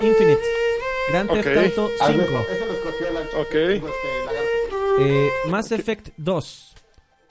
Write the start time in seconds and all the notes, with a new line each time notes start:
0.00 A4
0.40 A#4
0.81 C5
1.21 A#4
3.87 C5
4.29 A#4
4.71 G4
5.09 C5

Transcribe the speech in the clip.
Infinite. Grand Ok. Theft Auto Ah, no, 5. Eso lo escogió Lanchas. Ok. eh, digo, este, lagarto. eh, Mass Effect 2.